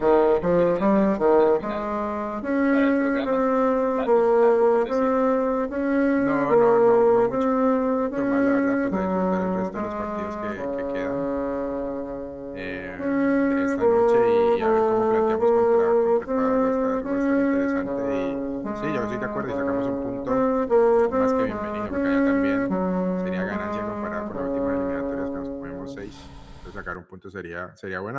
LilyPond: \new Staff \with { instrumentName = "bassoon" } { \time 4/4 \tempo 4 = 74 dis8 f8 g8 dis8 gis4 cis'4 | c'4 ais4 c'4 cis'4 | ais4 c'4 cis'4 fis4 | gis4 cis2. |
cis'4 ais4 a4 ais4 | c'4 cis'4 cis4 gis4 | cis4 c'8 ais8 c'8 gis8 cis'4 | fis4 gis4 cis2 | }